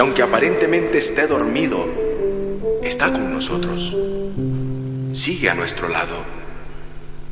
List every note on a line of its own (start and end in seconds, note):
0.00 0.42 G3
0.42 1.29 A3
1.32 1.52 D4
1.52 1.74 C4
1.75 1.94 B3
1.94 2.15 A3
2.16 2.59 G3
2.61 2.79 A3
2.79 3.01 B3
3.04 3.47 C4
3.50 3.91 F3
3.91 4.34 G3
4.36 5.22 C3